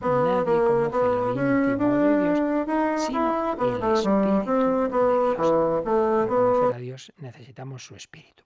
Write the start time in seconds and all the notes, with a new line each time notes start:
0.01 B3
0.45 A#3
0.91 B3
1.35 C#4
1.77 D4
2.66 D#4
3.12 E4
3.57 B3
3.80 A3
4.03 G3
4.45 C4
4.91 B3
5.36 E3
5.84 A3
6.27 B3